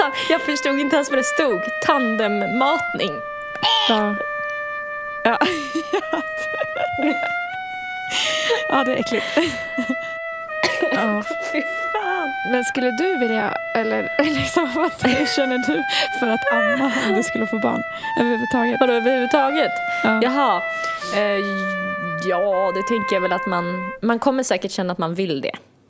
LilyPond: \new Staff \with { instrumentName = "trumpet" } { \time 4/4 \tempo 4 = 80 c''4. d''8 dis''4 f''4 | d''1 | dis''4 f''4 fis''4 dis''4 | e''2 dis''4 e''4 |
g''4 fis''4 e''2 | fis''4 g''4 e''2 | a''4 g''4 f''4 e''4 | d''2 c''2 | }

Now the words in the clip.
Jag förstod inte ens vad det stod. Tandemmatning. Ja. Ja. ja, det är äckligt. Ja. Fy fan. Men skulle du vilja, eller liksom, vad känner du för att amma om du skulle få barn överhuvudtaget? Vadå överhuvudtaget? Ja. Jaha. Eh, ja, det tänker jag väl att man... Man kommer säkert känna att man vill det.